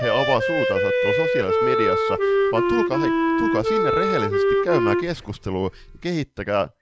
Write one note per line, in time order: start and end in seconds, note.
0.00 0.36 D5
0.38 0.74 C5
0.74 1.45 B4
1.46 2.18 A4
2.18 2.53 G4
2.53 2.89 F4
2.90 3.61 E4
3.62 4.30 A4
4.30 4.66 G4
4.67 5.03 F4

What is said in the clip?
he avaa suutansa tuolla sosiaalisessa mediassa, vaan tulkaa, hei, tulkaa sinne rehellisesti käymään keskustelua ja kehittäkää,